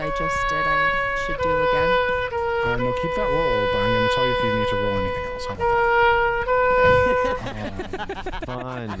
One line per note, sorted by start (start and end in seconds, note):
0.00 1.38 C#5
1.38 2.30 B4
2.31 2.77 A#4
2.78 5.55 B4
5.58 6.46 A#4
6.46 7.38 B4